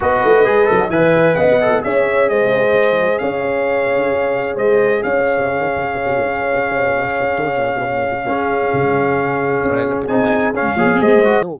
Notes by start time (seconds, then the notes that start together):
0.00 B3 F#4 B4 D#5
0.23 A3
0.44 G#3 G#4
0.65 F#3 A4
0.89 E3 B4 E5 G#5
1.35 B3 D#5 F#5
1.61 A4
1.83 C#4 G#4 C#5 E5
2.29 G#3 C5 D#5
3.18 C#4 C#5 F5
4.55 G#3 C5 D#5
5.02 C#4 C#5 F5
8.26 C#4 G#4
8.73 C#3
9.62 C#4
10.07 C4 D#4 G#5
10.53 C#4 F5
10.73 F3 G#4 C#5
11.00 G#3 C5 D#5
11.24 F#4